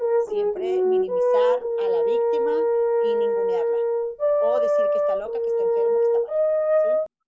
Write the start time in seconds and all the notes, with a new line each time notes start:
0.00 A#4
0.28 G#4
0.55 F#4
1.07 B4
1.61 A#4
4.19 D5
5.25 A#4
6.28 D#5